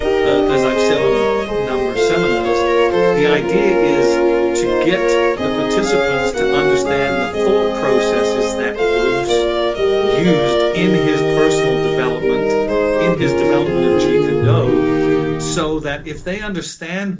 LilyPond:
<<
  \new Staff \with { instrumentName = "violin" } { \time 4/4 \tempo 4 = 123 dis''1 | f''4 cis''4 c''8 ais'4.~ | ais'4. c''8 cis''4 dis''4 | f''4 fis''4 f''4 dis''4~ |
dis''2 f''4 d''4 | dis''4 d''4 dis''2~ | dis''4 ais'4 c''4 ais'4 | gis'2 g'2 | }
  \new Staff \with { instrumentName = "viola" } { \time 4/4 ais'4 c''4 cis''4 c''4~ | c''4. ais'8 a'4 f'4~ | f'2 ais'4 gis'4~ | gis'4 fis'4 gis'2~ |
gis'2 c''4 ais'4~ | ais'1~ | ais'2 gis'8 g'8 f'4~ | f'2 dis'2 | }
  \new Staff \with { instrumentName = "horn" } { \time 4/4 g'4. gis'8 ais'4 gis'8 g'8 | f'2~ f'8. dis'16 cis'4~ | cis'4. dis'8 f'4 dis'4 | cis'8 c'8 cis'2 c'4~ |
c'2 f'2 | g'4 f'4 g'2~ | g'4 dis'2 cis'4 | c'4 ais2. | }
  \new Staff \with { instrumentName = "tuba" } { \time 4/4 dis'8 d'8 c'4 g4 gis4 | a4 ais4 f4 ais4~ | ais2. c'4 | cis'4 ais4 gis8 fis8 gis4~ |
gis2 a4 ais4 | g8 gis8 ais4 dis2~ | dis4 g4 gis4 cis8 dis8 | f8 dis8 d8 ais,8 dis2 | }
>>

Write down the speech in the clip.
uh, as I've said on a number of seminars, the idea is to get the participants to understand the thought processes that Bruce used in his personal development, in his development of Jeet Kune Do, so that if they understand